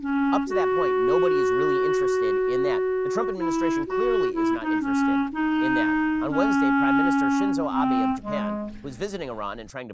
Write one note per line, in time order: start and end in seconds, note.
0.00 0.47 C#4
0.47 3.37 F#4
3.37 3.85 E4
3.86 4.32 F#4
4.32 4.56 E4
4.61 4.80 D#4
4.80 5.29 C#4
5.32 6.27 D#4
6.27 7.69 C#4
7.69 8.18 C4
8.21 8.69 G#3